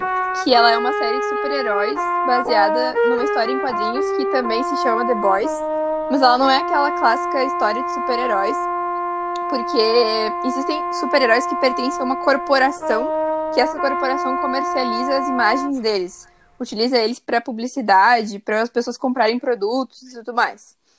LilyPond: \new Staff \with { instrumentName = "trombone" } { \time 4/4 \tempo 4 = 122 fis'4 gis'2. | f'4 dis'4 ais'8 gis'8 g'8 f'8 | g'4 f'2 dis'4~ | dis'4 f'2.~ |
f'1~ | f'1~ | f'2 dis'2 | f'1 | }